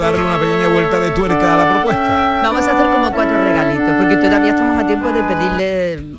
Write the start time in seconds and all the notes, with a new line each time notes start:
0.00 A3 A4 C#5 E5
1.26 D4 D5 F#5
1.84 C#4 E5 G5
2.47 B3 D4 D5 F#5
3.09 C#4 E4 A4 E5
3.73 D4 F#5
4.99 G#3 B4 G#5